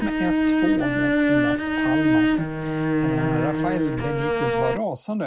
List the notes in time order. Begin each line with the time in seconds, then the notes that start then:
0.00 D#4
0.79 D4
1.58 D#4
2.38 D#3
3.99 A#3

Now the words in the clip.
med 1-2 mot Las Palmas. Tränare Rafael Benitez var rasande